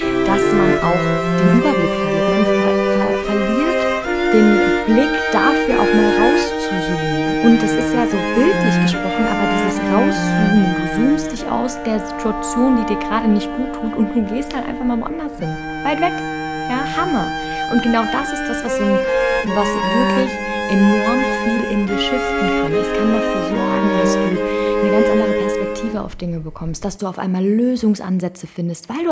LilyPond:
<<
  \new Staff \with { instrumentName = "violin" } { \time 4/4 \tempo 4 = 74 e''2 d''2 | dis''4 f''4 g''4 gis''4 | g''2 gis''4 f''4 | g''2 f''2~ |
f''2. g''4~ | g''2.~ g''8 gis''8 | ais''4 gis''2 f''4 | dis''4 cis''4 c''2 | }
  \new Staff \with { instrumentName = "violin" } { \time 4/4 g'4 c''2 b'4 | c''4 ais'2.~ | ais'2 c''4 ais'4~ | ais'1~ |
ais'1~ | ais'2. c''4 | cis''4 c''2 gis'4~ | gis'4 ais'4 gis'2 | }
  \new Staff \with { instrumentName = "viola" } { \time 4/4 e'8 f'8 g'2.~ | g'4 f'4 dis'4 f'4 | dis'2. d'4~ | d'4 dis'4 d'2~ |
d'2. dis'4~ | dis'1~ | dis'2. cis'4 | dis'1 | }
  \new Staff \with { instrumentName = "cello" } { \time 4/4 c8 d8 e8 f8 g2 | c'4 d'4 dis'4 d'4 | dis'4 dis4 gis8 f8 ais8 gis8 | g8 f8 dis4 ais2~ |
ais2. dis4~ | dis2 dis'8 d'8 c'8 ais8 | gis8 g8 gis2 cis'4 | c'4 g4 gis2 | }
>>